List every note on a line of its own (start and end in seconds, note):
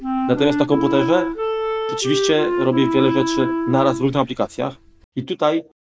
0.00 0.33 C4
0.33 0.66 D4
0.68 1.35 E4
1.35 2.01 A4
2.01 2.35 G4
2.35 2.68 F4
2.69 4.04 E4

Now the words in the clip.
Natomiast na komputerze rzeczywiście robię wiele rzeczy naraz w różnych aplikacjach i tutaj